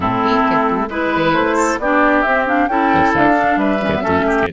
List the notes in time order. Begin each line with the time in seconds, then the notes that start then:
0.00 A2 C4 E4 A4
0.42 A3
0.89 G#3 E4 B4
1.32 A3 C5
1.56 A4
1.78 B3 D4 G4 D5
2.21 C4 E5
2.47 D4 F5
2.67 C#4 E4 A4 G5
3.14 D4 F5
3.34 D4
3.56 G3 B4 E5
3.80 C#4
3.94 B3
4.01 A3 C#4 A4
4.26 G4